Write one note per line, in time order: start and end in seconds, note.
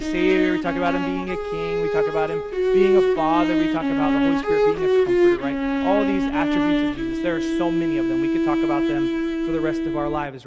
0.00 0.63 D#4
0.63 1.26 C#4
1.27 2.52 G#4
2.52 3.15 F#4
3.15 3.78 D#4
3.80 4.43 C#4
4.43 4.75 G#4
4.77 5.06 F#4
5.06 5.37 F4
5.40 6.32 C#4
6.32 6.95 D4
6.96 10.27 E4